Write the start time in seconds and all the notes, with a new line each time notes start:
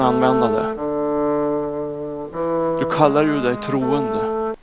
0.00 A3
0.75 D3
2.32 E3
3.02 G#3
3.80 A3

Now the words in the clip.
använda det? Du kallar ju dig troende.